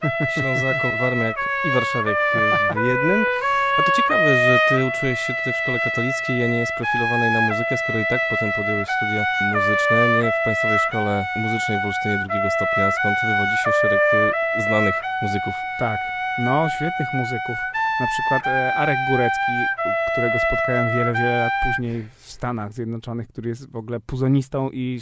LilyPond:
\new Staff \with { instrumentName = "trumpet" } { \time 4/4 \tempo 4 = 88 e''2 cis''4 d''4 | b'4 cis''4 dis''4 e''4~ | e''2 gis''4 e''4~ | e''4 fis''4 d''4 e''4 |
fis''2 e''4 fis''4 | d''4 e''4 fis''2~ | fis''2 a''4 g''4~ | g''4 e''2 g''4 | }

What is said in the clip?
Ślązako, Warmiak i Warszawiak w jednym. A to ciekawe, że ty uczyłeś się tutaj w szkole katolickiej, a nie sprofilowanej na muzykę, skoro i tak potem podjąłeś studia muzyczne, nie w Państwowej Szkole Muzycznej w Olsztynie drugiego stopnia, skąd wywodzi się szereg y, znanych muzyków. Tak. No, świetnych muzyków. Na przykład e, Arek Górecki, którego spotkałem wiele, wiele lat później w Stanach Zjednoczonych, który jest w ogóle puzonistą i